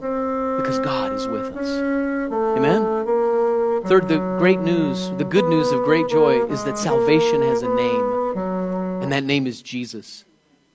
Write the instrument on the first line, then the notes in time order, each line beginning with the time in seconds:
bassoon
0.00 C4
1.54 C#4
2.29 A3
3.05 A#3
3.83 F#3
5.33 B3
6.09 A#3
6.48 G#3
6.87 A#3
7.61 B3
8.34 F#3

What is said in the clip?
Because God is with us. Amen? Third, the great news, the good news of great joy is that salvation has a name, and that name is Jesus.